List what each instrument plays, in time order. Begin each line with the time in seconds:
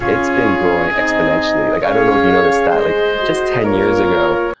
0.00 double bass C#4, horn F4, oboe G#4, flute C#5
0.91 double bass C4, horn D#4, flute D#5
1.81 double bass C#4, horn G#4, oboe C#5, flute F5
2.70 double bass G#3, oboe C5, flute D#5
3.18 horn F#4
3.62 double bass A#3, horn F4, oboe A#4, flute C#5